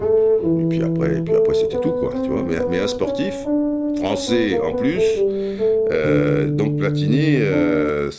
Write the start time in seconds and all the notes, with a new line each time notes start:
0.00 A3
0.42 E3
1.27 A3
1.72 B3
2.12 C4
2.57 B3
3.03 C#4
3.44 D4
4.06 C#4
4.27 B3
4.51 A#3
4.71 B3
4.95 A3
5.15 G3
5.58 A3
6.03 D3
7.51 D4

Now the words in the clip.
Et puis après, et puis après c'était tout, quoi, tu vois. Mais, un sportif, français en plus, euh, donc Platini,